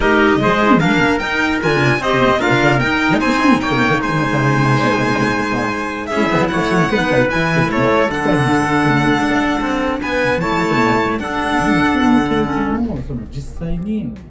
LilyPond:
<<
  \new Staff \with { instrumentName = "violin" } { \time 4/4 \tempo 4 = 150 dis''2 f''4 g''4 | gis''4 dis''4 f''4 g''4 | gis''4 g''4 gis''2~ | gis''2.~ gis''16 e''8.~ |
e''16 fis''2 gis''4 cis''8.~ | cis''16 fis''2.~ fis''8.~ | fis''4 gis''4 a''2 | fis''1 | }
  \new Staff \with { instrumentName = "trumpet" } { \time 4/4 ais'4 c''4 ais'2~ | ais'4 c''4 ais'2 | c''4 cis''4 c''2~ | c''2.~ c''16 gis'8.~ |
gis'16 cis''4 b'2 a'8.~ | a'1~ | a'4 b'4 cis''2 | a'1 | }
  \new Staff \with { instrumentName = "clarinet" } { \time 4/4 g'4 gis'4 d'4 dis'4 | f'4 g'4 f'4 dis'4~ | dis'1~ | dis'2.~ dis'16 e'8.~ |
e'4~ e'16 dis'4 e'4.~ e'16~ | e'16 d'2.~ d'8.~ | d'2 e'2 | d'2. cis'4 | }
  \new Staff \with { instrumentName = "cello" } { \time 4/4 dis'4 gis4 ais4 dis'4 | d'4 c'4 d'4 dis'4 | c'4 ais4 gis2~ | gis2.~ gis16 cis'8 b16~ |
b16 a4 b4 e4 a8.~ | a16 d2~ d8. d'4 | c'4 b4 a2 | d'2 d2 | }
>>